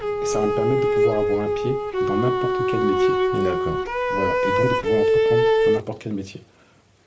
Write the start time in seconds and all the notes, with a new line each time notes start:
0.00 G#4
1.93 F#4
3.86 B4
4.83 A4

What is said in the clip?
Et ça va me permettre de pouvoir avoir un pied dans n'importe quel métier. D'accord. Voilà. Et donc de pouvoir entreprendre dans n'importe quel métier.